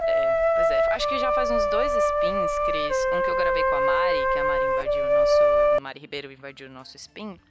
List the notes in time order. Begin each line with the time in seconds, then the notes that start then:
0.00 E5
0.98 D5
2.89 C5
4.84 D5